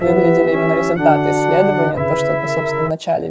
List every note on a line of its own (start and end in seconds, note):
0.00 0.96 E3
0.00 0.50 B3
0.00 0.97 G4
0.00 0.96 E5
0.50 0.97 C#4
0.96 1.93 D3
0.96 1.94 D4
0.96 1.92 F#4
0.96 1.93 F#5
1.92 2.91 C#3
1.92 2.91 E4
1.92 2.40 B4
1.92 2.91 E5
2.43 2.91 A#4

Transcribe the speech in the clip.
выглядели именно результаты исследования, то, что мы, собственно, в начале